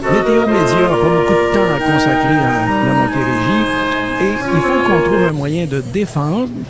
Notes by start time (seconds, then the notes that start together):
0.00 C4 F#4 A4 D#5
0.24 A#3 A#4
0.46 A3 F4 C5
0.89 A#3 A#4 D5
1.78 D#4 G5
2.65 G3 A#5
3.08 G#3 C5 G#5
4.38 C#4 F4
4.46 C#5
4.62 C4
4.89 A#3
5.11 C5